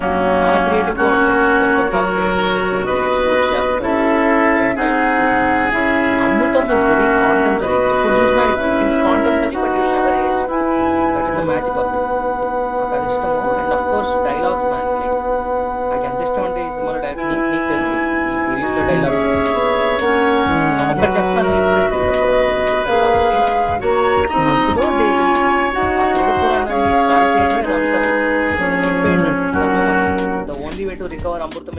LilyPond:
<<
  \new Staff \with { instrumentName = "flute" } { \time 4/4 \tempo 4 = 63 fis'4 cis''2 dis''4 | e''4 fis''4 e''2 | dis''4 e''4 fis''4 gis''4 | fis''1~ |
fis''2 gis''2 | e''4 fis''4. e''8 dis''4 | f''4 ais''4 gis''4 fis''4 | f''4 b'4 cis''4 ais'4 | }
  \new Staff \with { instrumentName = "oboe" } { \time 4/4 cis'4 fis'4 ais'4 b'4 | a'4 gis'2 fis'4 | b'4. ais'8 b'2~ | b'1~ |
b'1 | cis''2 b'8 ais'8 b'4~ | b'4 cis''8 dis''8 cis''4. c''8 | cis''4 gis'2 fis'4 | }
  \new Staff \with { instrumentName = "clarinet" } { \time 4/4 ais4 cis'4 fis'2 | e'4 dis'4 e'4 cis'4 | fis'4 e'4 fis'4 e'4 | dis'1~ |
dis'2 e'4. fis'8 | gis'4 cis'4 fis'2 | gis'4 fis'8 dis'8 f'4 fis'4 | gis'4 dis'4 cis'2 | }
  \new Staff \with { instrumentName = "bassoon" } { \time 4/4 fis4 ais4 fis4 b4 | cis'4 c'4 cis'4 ais4 | b4 cis'4 dis'4 e'4 | b1~ |
b2 e'4. dis'8 | cis'8 b8 ais8 gis8 fis4 b4 | ais8 gis8 ais8 c'8 cis'4 dis'4 | cis'4 gis4 f4 fis4 | }
>>